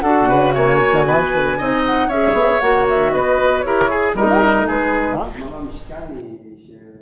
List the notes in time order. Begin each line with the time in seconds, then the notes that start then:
0.00 D4 F#4 A4 F#5
0.28 B4
0.53 A#3 C#5 G#5
1.06 B3 B4
1.58 C4 D#4 D#5
1.85 F#5
2.08 C#4 G#4 C#5 E5
2.33 B3
2.59 A#3 F#4 F#5
2.89 E5
3.12 B3 B4 D#5
3.60 E4 G4 A#4 C#5
3.89 G#4
4.14 G3 D#4 A#4 D#5
4.67 G#3 G#4 B4